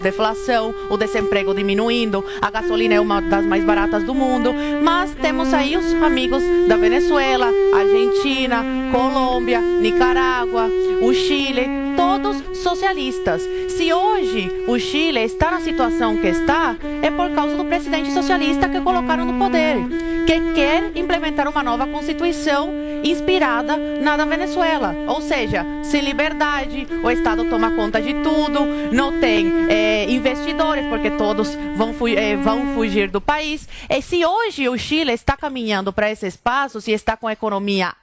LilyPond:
\new Staff \with { instrumentName = "viola" } { \time 4/4 \tempo 4 = 58 g'2~ g'8 f'8 e'4 | d'4 c'8 e'8 f'4 g'4 | c'4 f'4 fis'4 cis'4 | fis'2. e'4~ |
e'16 d'4 cis'4 b4 e'8.~ | e'16 d'2.~ d'8.~ | d'2 e'4 d'4 | e'4 d'2 cis'4 | }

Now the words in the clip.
Deflação, o desemprego diminuindo, a gasolina é uma das mais baratas do mundo. Mas temos aí os amigos da Venezuela, Argentina, Colômbia, Nicarágua, o Chile, todos socialistas. Se hoje o Chile está na situação que está, é por causa do presidente socialista que colocaram no poder, que quer implementar uma nova constituição inspirada na da Venezuela. Ou seja, sem liberdade, o Estado toma conta de tudo, não tem eh, investidores, porque todos vão, fu- eh, vão fugir do país. E se hoje o Chile está caminhando para esse espaço, se está com a economia